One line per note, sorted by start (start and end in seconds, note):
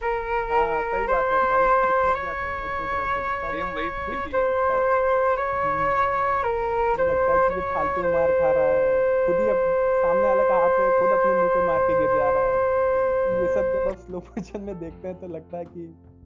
0.00 1.07 A#4
1.07 2.14 C5
2.14 4.29 C#5
4.32 5.36 C5
5.36 6.43 C#5
6.43 6.96 A#4
6.97 7.50 C5
7.50 8.02 C#5
8.02 13.91 C5